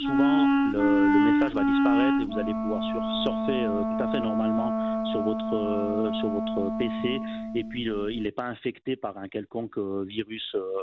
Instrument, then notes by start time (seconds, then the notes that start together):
clarinet
0.00 C#4
0.74 D4
1.51 C#4
2.25 A3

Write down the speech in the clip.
Souvent, le, message va disparaître et vous allez pouvoir sur, surfer euh, tout à fait normalement sur votre euh, sur votre PC. Et puis, euh, il n'est pas infecté par un quelconque virus